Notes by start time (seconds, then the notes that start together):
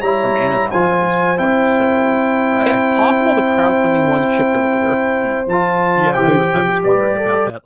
0.00 G3 E4 C#5 A#5
0.70 F3 F4 C5 G#5
1.37 C4 E4 G5
5.46 F3 F4 A5
6.13 E3 G4 G5
6.53 F3
6.83 G3 B4 D5
7.16 A4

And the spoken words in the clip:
from Amazon. At least what it says. But I, It's possible the crowdfunding one shipped earlier. Yeah, I was, I was wondering about that.